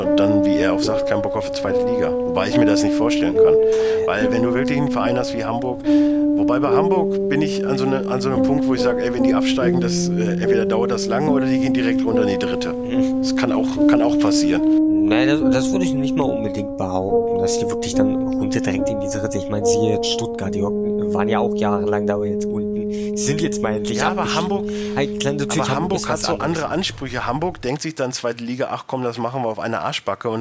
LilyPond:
\new Staff \with { instrumentName = "tuba" } { \time 4/4 \tempo 4 = 72 d'4 cis'4 b4 d'4 | a4 b4 cis'4 d'4 | g2 c'8 b8 c'8 f8~ | f8 g4 c'4 b4 c'8~ |
c'8 d'4 dis'4 c'4 cis'8~ | cis'8 ais4 c'4 cis'4 ais8~ | ais8 gis2.~ gis8~ | gis1 | }